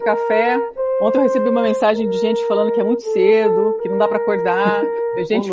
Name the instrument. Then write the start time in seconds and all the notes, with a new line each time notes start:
horn
0.00 A#4
0.76 C5
1.92 A#4
3.03 A4
3.78 A#4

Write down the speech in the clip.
o café. Ontem eu recebi uma mensagem de gente falando que é muito cedo, que não dá para acordar. Gente,